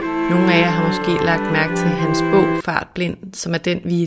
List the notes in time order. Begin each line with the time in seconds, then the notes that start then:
0.00 A3 E4 A4 C5
0.36 G3
0.66 F#3 D4
1.00 D3
1.29 G3 B4
1.65 F3 G4
1.97 E3 E4 C5